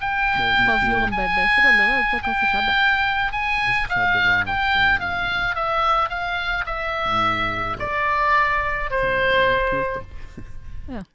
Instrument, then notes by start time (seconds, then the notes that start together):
oboe
0.00 G5
1.11 G#5
2.22 G5
3.32 G#5
3.89 F5
4.46 G5
4.99 F5
5.55 E5
6.09 F5
6.65 E5
7.79 D5
8.90 C5